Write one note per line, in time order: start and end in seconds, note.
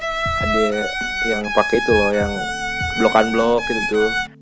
0.00 0.71 E5
0.71 1.43 F#5
1.44 2.12 G#5
2.12 3.55 F#5
3.57 3.93 G#5
3.94 4.27 F#5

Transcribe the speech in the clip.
ada yang pakai itu loh yang blokan blok gitu gitu